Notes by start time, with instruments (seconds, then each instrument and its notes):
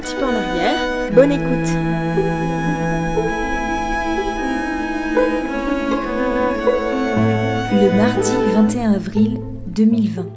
0.00 cello B3, viola D#4, violin B4 F#5
1.10 cello E3, viola E4, violin G#5
3.29 cello E4
4.36 cello D#4
5.47 cello C#4, violin C#5
6.04 cello B3
6.55 cello A3, violin F#5
7.64 cello B3, viola D#4, violin B4
8.17 violin A4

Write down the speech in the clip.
petit peu en arrière. Bonne écoute Le mardi 21 avril 2020.